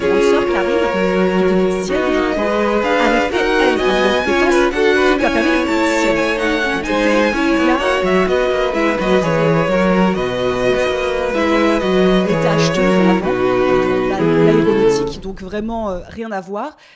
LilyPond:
<<
  \new Staff \with { instrumentName = "violin" } { \time 4/4 \tempo 4 = 127 cis''1 | dis''2 f''4 fis''4 | gis''2 fis''4 gis''4 | a''4 gis''8 fis''4 gis''4.~ |
gis''8 fis''8 e''8 dis''4 e''8 dis''8 cis''8~ | cis''4. dis''2~ dis''8 | e''4 dis''4 cis''2 | b'2 gis'4 a'4 | }
  \new Staff \with { instrumentName = "violin" } { \time 4/4 gis'4 ais'2. | fis'4 b'2 ais'4 | dis''4 cis''8 b'8 a'8 b'8 cis''4~ | cis''2~ cis''8 c''4 cis''8~ |
cis''4. b'2~ b'8~ | b'8 ais'4 b'2~ b'8~ | b'2. ais'4 | fis'2 e'2 | }
  \new Staff \with { instrumentName = "viola" } { \time 4/4 f'2 fis'2 | dis'4 gis'2 fis'4~ | fis'4 f'4 fis'4 e'4~ | e'4. dis'8 cis'8 dis'4 e'8~ |
e'8 fis'2 e'8 fis'8 gis'8~ | gis'8 fis'2.~ fis'8 | e'4 fis'4 gis'4 fis'8 e'8 | dis'2 b4 a4 | }
  \new Staff \with { instrumentName = "cello" } { \time 4/4 cis'4 ais4 fis2 | b8 ais8 gis4 d'4 dis'4 | b4 cis'4 d'4 cis'8 b8 | a2~ a8 gis4 cis'8 |
b8 ais8 fis8 b8 ais8 gis8 fis8 e8~ | e8 fis4 b,4~ b,16 b16 ais4 | gis4 fis4 e4 fis4 | b,2 e4 cis4 | }
>>